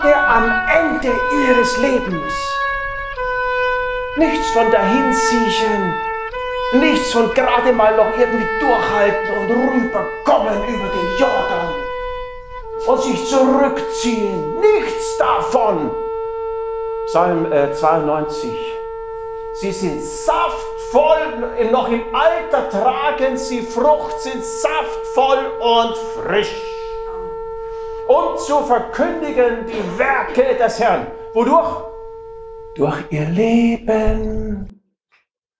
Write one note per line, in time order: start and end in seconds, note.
0.00 1.03 F#4
1.06 2.11 B4
2.11 3.16 C#5
3.16 4.21 B4
4.21 6.32 A4
6.32 7.37 B4
7.39 10.53 A4
10.53 12.62 B4
12.62 33.67 A4